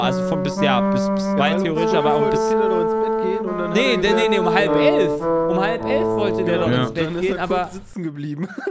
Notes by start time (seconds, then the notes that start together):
0.00 F#3
0.55 G3
1.74 A3
3.44 G#3
4.04 A3
4.64 D3
5.19 E3
5.78 A2